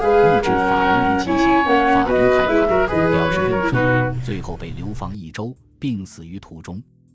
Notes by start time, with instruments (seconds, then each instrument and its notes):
0.00 tuba G#3, viola G#4, oboe B4, flute F5
0.42 tuba F#3, viola C#4, oboe A#4, flute F#5
1.26 tuba C#4, viola E4, oboe C#5, flute G#5
1.64 tuba A#3, viola C#4, flute F#5
2.05 tuba B3, viola F#4, oboe B4, flute D#5
2.47 tuba G#3, viola E4, flute E5
2.69 tuba F#3, viola F#4, oboe A#4
2.87 tuba E3, viola G#4, oboe B4, flute D#5
3.11 flute C#5
3.30 tuba F#3, viola F#4
3.51 oboe A#4
3.62 viola E4
3.71 tuba B2, viola D#4, oboe F#4, flute B4